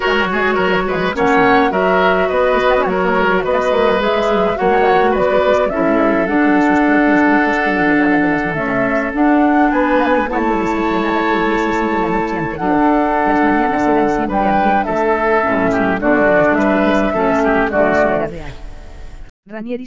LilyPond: <<
  \new Staff \with { instrumentName = "flute" } { \time 4/4 \tempo 4 = 105 cis''2 fis''4 e''4 | dis''4 cis''4 dis''4 e''4 | fis''4 d''4 e''4 fis''4~ | fis''2. e''4 |
fis''4 gis''4 a''2~ | a''2 fis''2~ | fis''4 g''4 e''2 | d''4 e''2 d''4 | }
  \new Staff \with { instrumentName = "oboe" } { \time 4/4 ais'8 gis'8 ais'8 b'8 cis''4 ais'4 | b'4 ais'4 b'2 | cis''4 b'4 a'2~ | a'1~ |
a'4 b'4 cis''2~ | cis''2 a'2~ | a'4 b'4 a'4. g'8 | fis'4 b'4 a'8 g'8 fis'4 | }
  \new Staff \with { instrumentName = "clarinet" } { \time 4/4 fis'2 cis'4 fis'4~ | fis'2. gis'4 | fis'2 e'4 d'4~ | d'2. a4 |
d'2 e'2~ | e'2 d'2~ | d'2. cis'4 | d'2 cis'4 a4 | }
  \new Staff \with { instrumentName = "bassoon" } { \time 4/4 fis'4 fis8 gis8 ais4 fis4 | b4 fis4 b8 ais8 gis4 | ais4 b4 cis'4 d'4~ | d'2. cis'4 |
d'4 b4 a2~ | a2 d'2 | d4 g4 a4 a,4 | d4 g4 a4 d4 | }
>>